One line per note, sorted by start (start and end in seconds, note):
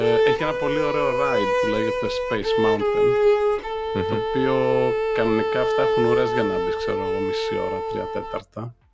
0.00 0.39 A4
0.39 2.39 B4
2.43 2.79 A4
2.79 3.59 G#4
3.63 8.41 A4